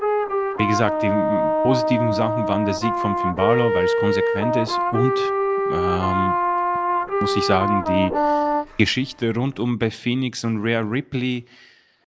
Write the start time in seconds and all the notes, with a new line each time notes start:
0.00 G#4
0.29 G4
0.57 F4
0.84 D#4
2.81 F4
3.37 A#4
4.40 D#4
4.67 F4
4.93 G4
6.01 F4
7.07 G4
7.59 F4
7.84 D#4
8.13 D4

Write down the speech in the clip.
wie gesagt, die positiven Sachen waren der Sieg von Finn Balor, weil es konsequent ist und ähm, muss ich sagen, die Geschichte rund um Beth Phoenix und Rhea Ripley